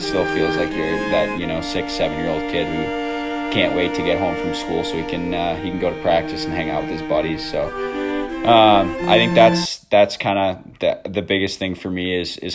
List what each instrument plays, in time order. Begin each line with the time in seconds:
0.00 cello D#3, viola D#4, violin G4 G5
0.70 cello G#3, violin C5 G#5
1.38 cello A#3, viola D4, violin A#4 F5
5.53 cello D#3, viola D#4, violin G5
7.60 cello B3, violin G4, viola G4
7.93 viola D4
8.27 cello C4, viola E4, violin C5
8.97 cello F3, viola F4, violin A5
9.29 viola E4